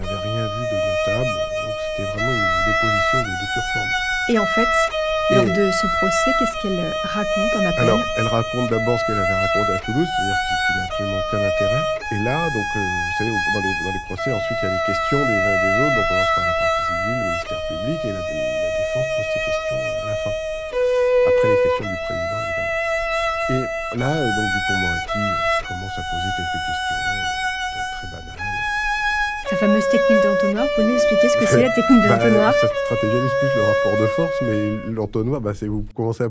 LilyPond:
\new Staff \with { instrumentName = "violin" } { \time 4/4 \tempo 4 = 55 dis''2 e''4 fis''4 | e''8 dis''8 e''4 dis''2 | e''4 fis''4 dis''4 gis''4~ | gis''4 e''2. |
dis''2. b'4 | e''2 fis''4 e''8 fis''8~ | fis''2 gis''4 cis''4 | d''4 e''8 d''8 cis''2 | }